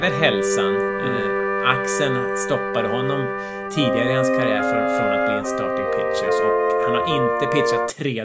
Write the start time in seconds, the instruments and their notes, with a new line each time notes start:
0.00 tuba G3, trombone G4, horn B4, trumpet D5
3.74 tuba C4, horn C5, trumpet D#5
4.57 trombone G#4, horn D5, trumpet F5
5.42 trombone G4, horn C5, trumpet D#5
5.84 tuba A#3
6.21 tuba A3, trombone F4
7.07 tuba A#3, horn A#4, trumpet D5